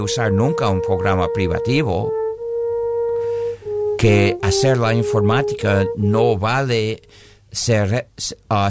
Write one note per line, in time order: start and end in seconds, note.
0.00 1.99 A#4
1.99 2.37 A4
2.37 3.57 A#4
3.61 3.99 G#4
3.99 4.39 F4
4.39 4.79 G4
4.81 5.58 G#4
5.58 5.98 A#4
5.99 6.39 G#4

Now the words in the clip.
usar nunca un programa privativo, que hacer la informática no vale uh,